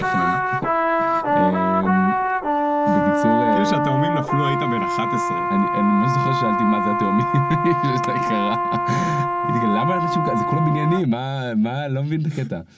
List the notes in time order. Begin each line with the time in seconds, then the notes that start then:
0.01 F#4
0.64 E4
1.24 D4
1.53 E4
1.85 F#4
2.43 D4
4.28 F4